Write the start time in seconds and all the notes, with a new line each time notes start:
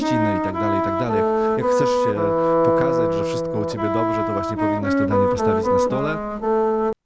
0.00 D#4
0.53 E4
1.07 A3
1.60 B3
2.14 E3
3.76 E4
4.56 D#4
4.81 C#4
5.09 B3
5.36 A3
5.62 B3
5.89 G#3
6.40 A3